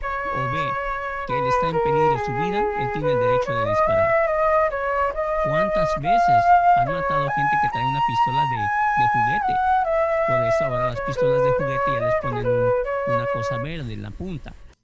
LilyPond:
\new Staff \with { instrumentName = "flute" } { \time 4/4 \tempo 4 = 140 cis''2. b'4 | ais'4 gis'2 b'4 | cis''8 dis''8 e''4 dis''4 cis''4 | dis''2 f''2 |
cis''4 gis''4 ais''2 | gis''2 fis''4 e''4~ | e''4 dis''8 cis''8 b'4 cis''4 | dis''8 cis''16 gis'16 b'4 cis''2 | }